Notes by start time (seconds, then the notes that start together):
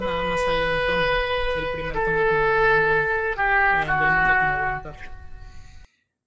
0.00 B4
1.94 A4
3.36 G4
3.87 F#4